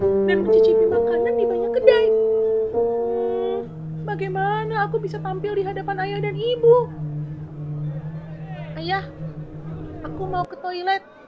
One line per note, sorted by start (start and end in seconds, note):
0.00 0.45 G3
0.45 0.91 A3
0.91 1.81 A#3
1.81 2.71 A3
2.73 3.63 A#3
3.63 10.45 D#3